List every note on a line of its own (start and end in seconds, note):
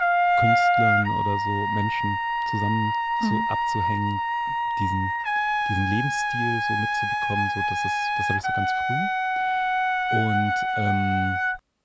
0.00 1.04 F5
1.04 5.25 A#5
5.25 8.41 G#5
8.43 11.58 F#5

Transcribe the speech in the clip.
Künstlern oder so Menschen zusammen zu, mhm. abzuhängen, diesen, diesen Lebensstil so mitzubekommen, so das ist, das habe ich so ganz früh. Und, ähm,